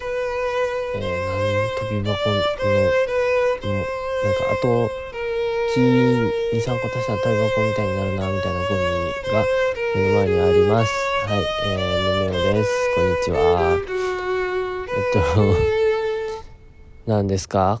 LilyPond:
\new Staff \with { instrumentName = "violin" } { \time 4/4 \tempo 4 = 117 b'2 c''2 | d''4 c''4 b'4 c''4~ | c''2 ais'2~ | ais'4 c''2. |
cis''2 c''4 ais'4 | gis'4 cis''4 dis''4 d''4 | c''8 b'4. a'8 g'8 fis'4~ | fis'4 b'4 a'2 | }